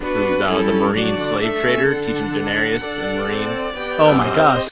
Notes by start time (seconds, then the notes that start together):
0.00 B3 D4 F#4 B4
0.46 G3 C#4 E4 A4
0.92 F#3 D4 F#4 D5
1.16 D3
1.40 A3 A4 E5
1.63 C#4
1.84 D3 F#5
1.90 D4
2.80 D4 A4 D5
3.27 C4
3.74 B3 G4 G5
4.20 C4 C5 D#5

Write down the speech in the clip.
who's uh, the Meereen slave trader teaching Daenerys and Meereen Oh my Uh, gosh,